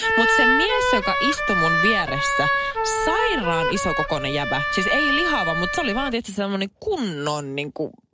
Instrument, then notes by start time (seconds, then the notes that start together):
oboe
0.01 A4
0.68 B4
1.01 C#5
1.36 D5
2.05 C#5
2.75 A4
3.42 B4
3.73 C#5
4.07 D5